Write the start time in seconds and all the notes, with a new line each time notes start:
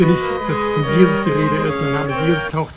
0.00 B3 F#4 B4 D#5
0.19 A#3
0.40 G#3 G#4
0.82 G3 A#4 C#5
1.24 G#3 G#4 C5
1.65 C#4 C#5 F5
2.08 C4 A#4 G5
2.30 A#3